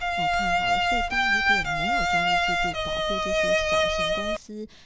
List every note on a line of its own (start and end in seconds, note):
0.00 1.10 F5
1.10 1.64 G5
1.64 2.73 F5
2.73 4.37 D#5